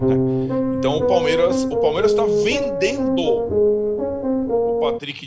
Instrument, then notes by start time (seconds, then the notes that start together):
tuba
0.00 C3
0.49 C4
0.99 B3
1.48 C4
1.72 A#3
1.97 G#3
2.50 C#4
2.97 C4
3.24 A#3
3.50 G#3
3.98 C#4
4.22 C4
4.49 A#3